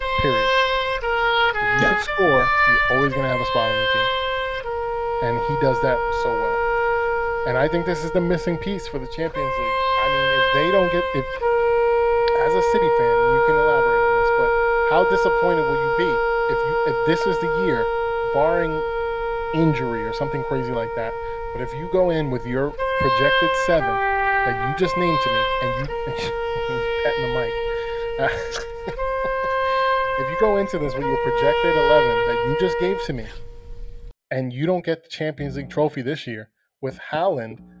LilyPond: \new Staff \with { instrumentName = "oboe" } { \time 4/4 \tempo 4 = 58 c''4 ais'8 gis'8 d''4 c''4~ | c''8 ais'2.~ ais'8~ | ais'4 c''2 ais'4~ | ais'1~ |
ais'1~ | ais'2 c''4 g'4 | c''4 ais'2. | c''2 ais'2 | }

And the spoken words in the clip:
Period. If you Yeah. could score, you're always going to have a spot on the team. And he does that so well. And I think this is the missing piece for the Champions League. I mean, if they don't get if as a City fan, and you can elaborate on this, but how disappointed will you be if you if this is the year, barring injury or something crazy like that, but if you go in with your projected seven that you just named to me, and you he's petting the mic, uh, if you go into this with your projected eleven that you just gave to me, and you don't get the Champions League trophy this year with Haaland